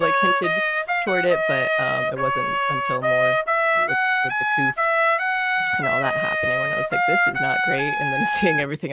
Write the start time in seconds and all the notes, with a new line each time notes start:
0.00 C#5
0.42 D#5
0.87 F5
1.06 F#5
1.29 D#5
2.16 C#5
3.01 D#5
3.46 E5
3.87 F#5
4.29 G#5
4.76 E5
5.18 F#5
5.82 E5
6.04 D#5
6.90 F5
7.34 F#5
7.77 G#5